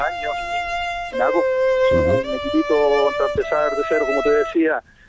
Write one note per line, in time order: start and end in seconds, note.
0.00 1.12 F5
1.12 2.24 C5
2.24 3.37 D5
3.41 4.54 E5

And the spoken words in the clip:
años. Y, y un equipito para empezar de cero, como te decía,